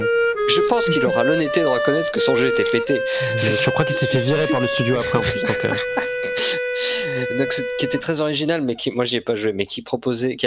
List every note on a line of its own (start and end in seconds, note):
0.00 0.34 A#4
0.34 0.70 G#4
0.73 1.07 A#4
1.07 1.43 C5
1.43 2.14 D5
2.14 2.86 A#4
2.86 4.26 C5
4.26 4.97 C#5
4.99 8.03 B4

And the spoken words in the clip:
Mhm. Je pense qu'il aura l'honnêteté de reconnaître que son jeu était pété. Je crois qu'il s'est fait virer par le studio après en plus. Donc, euh, qui était très original, mais qui, moi, j'y ai pas joué, mais qui proposait, qui